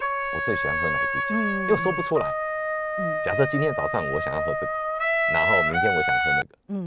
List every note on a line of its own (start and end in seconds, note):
0.00 2.14 C#5
2.14 4.99 D#5
4.99 5.70 E5
5.73 6.42 F#5